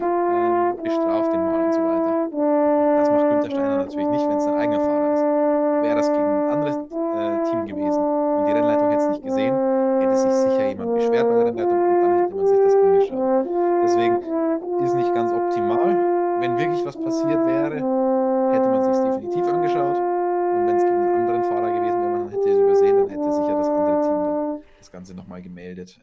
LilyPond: \new Staff \with { instrumentName = "horn" } { \time 4/4 \tempo 4 = 78 f'4 e'2 d'4~ | d'8 cis'8 d'2.~ | d'4 e'4 d'2 | c'2 ais4 f'4 |
g'4 c'8 f'4 e'8 f'4~ | f'2 e'4 c'4~ | c'4 f'2.~ | f'4 g'4 d'2 | }